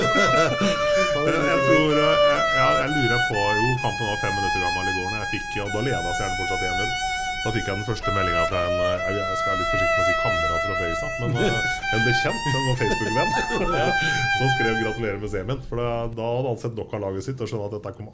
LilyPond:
\new Staff \with { instrumentName = "violin" } { \time 4/4 \tempo 4 = 127 e''4 d''2 cis''4 | d''4 e''4 fis''4 a''4 | gis''1 | fis''1~ |
fis''4 e''4 dis''4 e''4~ | e''1 | fis''4 g''4 ais''4 a''4~ | a''4 g''2. | }